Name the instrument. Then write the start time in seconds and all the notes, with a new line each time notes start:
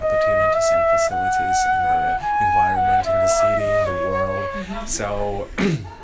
flute
0.00 D#5
0.54 E5
1.09 F#5
2.20 G#5
2.74 F#5
3.04 E5
3.59 D#5
3.85 C#5